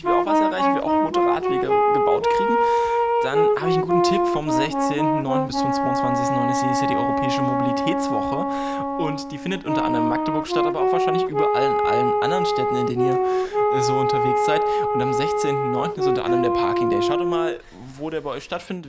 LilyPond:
\new Staff \with { instrumentName = "saxophone" } { \time 4/4 \tempo 4 = 109 f'8 dis'8 cis'8 dis'8 f'8 fis'8 gis'4 | ais'2 gis'8 fis'8 f'4 | dis'8 cis'8 dis'8 c'8 cis'2~ | cis'1~ |
cis'4. dis'4. f'8 fis'8~ | fis'8 gis'2. fis'8~ | fis'8 gis'2.~ gis'8~ | gis'4 fis'8 f'2~ f'8 | }